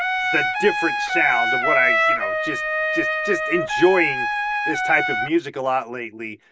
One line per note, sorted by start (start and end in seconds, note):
0.00 0.54 F#5
0.54 1.08 G#5
1.08 1.62 F#5
1.63 2.17 E5
2.19 3.67 D#5
3.68 4.73 G#5
4.73 5.28 F#5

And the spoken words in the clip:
the different sound of what I, you know, just just just enjoying this type of music a lot lately.